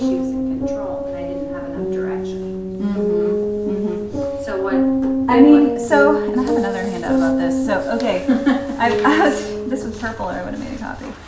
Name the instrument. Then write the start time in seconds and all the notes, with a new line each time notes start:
tuba
0.00 C4
0.60 C#4
1.76 F#3
2.93 G#3
4.13 C#4
4.70 C4
5.30 A#3
5.89 G#3
6.45 A#3
7.07 C4
7.65 C#4
8.82 G#3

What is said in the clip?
she was in control, and I didn't have enough direction. Mm-hmm. Mm-hmm. So what? I mean, so, and I have another handout about this. So, okay, I, I was, this was purple or I would have made a copy.